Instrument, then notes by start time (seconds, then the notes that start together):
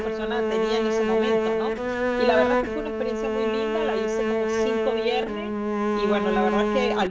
cello
0.00 A3
1.76 B3
2.65 A3
5.27 G#3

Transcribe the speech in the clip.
persona tenía en ese momento, ¿no? Y la verdad que fue una experiencia muy linda, la hice como cinco viernes y bueno, la verdad que al